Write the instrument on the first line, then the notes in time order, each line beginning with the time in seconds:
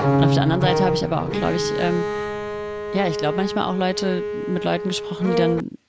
double bass
0.00 C#3
0.62 D#3
1.32 G#3
5.25 A#3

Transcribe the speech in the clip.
Und auf der anderen Seite habe ich aber auch, glaube ich, ähm, ja, ich glaube manchmal auch Leute mit Leuten gesprochen, die dann,